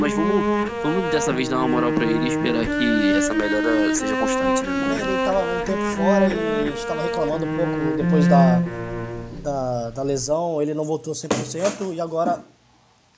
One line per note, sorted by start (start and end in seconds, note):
0.00 0.67 G#3
0.67 1.31 A#3
1.31 2.64 D#3
2.66 3.31 D4
3.31 3.98 D#4
3.98 4.64 C4
4.64 4.98 C#4
4.99 5.32 C4
5.33 5.66 A#3
5.68 5.96 G#3
5.96 6.30 G3
6.33 6.66 A3
6.68 7.32 A#3
7.32 7.99 D#3
8.00 8.64 F3
8.64 9.31 A#2